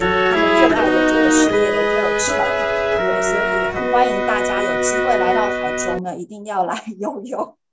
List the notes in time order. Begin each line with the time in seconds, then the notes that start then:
0.00 F#3 F#4 A4 C#5
0.34 E4 G#4
0.73 B3 D#4 F#4 D#5
1.12 A#3
1.49 G#3 G#4 B4
2.26 C#4 E5
2.98 F#3 F#4 A#4
3.73 B3 B4 D#5